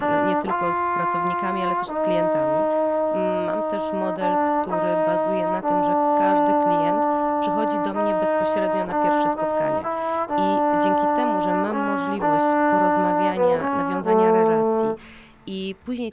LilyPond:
\new Staff \with { instrumentName = "trombone" } { \time 4/4 \tempo 4 = 128 d'4 f'2. | dis'1~ | dis'4 d'4 dis'2 | d'1~ |
d'4 dis'2 d'4 | dis'4 e'4 d'2~ | d'4 cis'4 d'2~ | d'8 b8 cis'4 a2 | }